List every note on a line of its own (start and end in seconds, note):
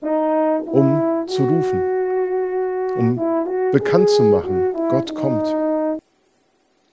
0.02 0.65 D#4
0.66 1.27 E4
1.27 3.17 F#4
3.17 3.46 E4
3.46 3.77 F#4
3.79 4.42 G#4
4.43 4.74 F#4
4.74 5.05 E4
5.07 5.99 D#4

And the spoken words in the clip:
um zu rufen, um bekannt zu machen, Gott kommt.